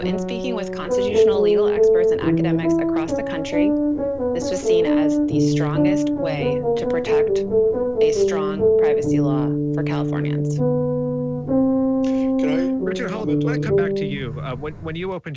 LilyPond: \new Staff \with { instrumentName = "tuba" } { \time 4/4 \tempo 4 = 136 fis2 b8 a8 gis4 | a4 e4 e'4 cis'4 | d'4 cis'8 b8 cis'8 a8 d'4 | d4 d'4 cis'8 b8 ais8 b8 |
a8 g8 a8 b8 a8 g4 a8~ | a8 d2.~ d8 | b2 c'2~ | c'4 fis4 d4 g4 | }